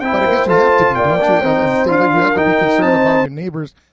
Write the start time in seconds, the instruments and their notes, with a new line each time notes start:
0.00 tuba C4, trombone E4, horn C5, trumpet G5
0.24 tuba A#3
0.46 tuba A3, trombone F4, trumpet A5
0.94 tuba A#3, horn D5, trumpet G5
1.20 trombone D4
1.40 tuba C4, trombone D#4, horn C5
1.87 tuba D4, trombone F4, trumpet F5
2.13 horn A#4
2.35 trombone D#4, tuba D#4, trumpet G5
2.81 tuba C4, horn C5, trumpet A5